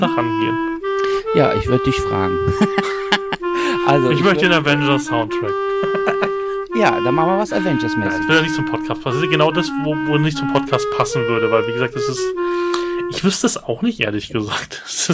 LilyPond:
\new Staff \with { instrumentName = "clarinet" } { \time 4/4 \tempo 4 = 146 e'2 g'4 a'4 | g'1~ | g'16 f'2~ f'8 dis'8 d'8.~ | d'16 dis'8 f'8 g'2~ g'8.~ |
g'16 f'2 dis'4.~ dis'16~ | dis'2 fis'4 dis'8 cis'8 | dis'4 cis'4 gis'4 ais'4~ | ais'4 gis'8 fis'8 f'2 | }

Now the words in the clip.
da rangehen? Ja, ich würde dich fragen. also ich, ich möchte den Avengers Soundtrack. Ja, dann machen wir was Avengers-mäßig. Ja, das würde ja nicht zum Podcast passen. Das ist genau das, wo, wo nicht zum Podcast passen würde, weil, wie gesagt, das ist, ich wüsste es auch nicht, ehrlich gesagt.